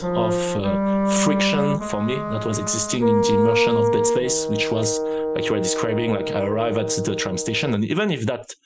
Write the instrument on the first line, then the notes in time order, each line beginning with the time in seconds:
bassoon
0.00 F3
0.62 G3
1.78 G#3
2.99 A#3
4.20 D#3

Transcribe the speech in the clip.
of uh, friction for me that was existing in the immersion of Dead Space, which was like you were describing. Like I arrive at the tram station, and even if that